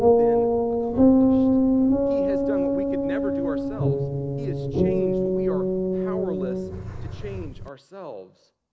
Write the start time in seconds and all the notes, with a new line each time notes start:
0.00 A#3
0.97 C4
1.90 C#4
3.79 C#3
4.77 F#3